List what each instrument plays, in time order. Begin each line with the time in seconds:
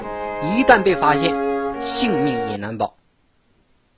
0.00 double bass G#3, trombone D#4, viola C5, flute G#5
0.86 trombone C#4, double bass C#4, viola G#4, flute F5
1.72 double bass A#3, viola A#4, flute F#5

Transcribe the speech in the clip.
一旦被发现，性命也难保。